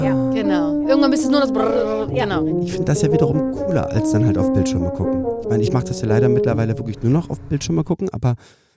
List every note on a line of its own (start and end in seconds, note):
0.00 0.42 C4
0.42 0.84 D4
0.84 1.22 D#4
1.22 1.64 C4
1.65 2.07 C#4
2.07 2.28 C#3
2.31 2.49 D#3
2.49 2.70 F3
2.71 2.92 F#3
2.94 3.11 G#3
3.11 3.32 A#3
3.33 3.54 C4
3.56 3.94 C#4
3.94 4.36 D#4
4.38 4.79 C4
4.79 5.00 C#4
5.02 5.23 C4
5.23 5.43 A#3
5.43 5.64 G#3
5.64 6.06 F#3
6.06 6.48 G#3
6.50 6.92 C#3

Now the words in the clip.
Ja. Genau. Irgendwann ist es nur das Brrrr. Ja. Genau. ich finde das ja wiederum cooler, als dann halt auf Bildschirme gucken. Ich meine, ich mache das ja leider mittlerweile wirklich nur noch auf Bildschirme gucken, aber